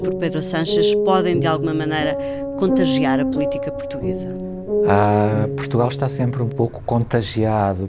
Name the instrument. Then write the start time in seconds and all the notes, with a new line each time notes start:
tuba
0.00 F#3
0.66 G#3
1.33 C#3
1.99 C#4
2.67 C4
3.35 C#4
4.02 F#3
4.67 G#3
5.32 C#3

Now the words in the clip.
por Pedro Sánchez podem, de alguma maneira, contagiar a política portuguesa? Ah, Portugal está sempre um pouco contagiado